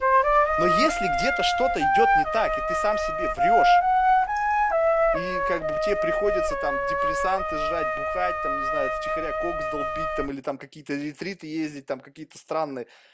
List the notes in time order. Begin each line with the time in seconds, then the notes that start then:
0.01 C5
0.23 D5
0.45 D#5
0.88 F5
1.79 G5
2.24 D#5
3.36 F5
3.80 F#5
4.26 G#5
4.71 E5
5.14 C#5
5.60 D#5
6.49 C#5
7.36 D#5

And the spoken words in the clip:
Но если где-то что-то идет не так, и ты сам себе врешь, и как бы тебе приходится там депрессанты жрать, бухать, там, не знаю, втихаря кокс долбить, там, или там какие-то ретриты ездить, там, какие-то странные,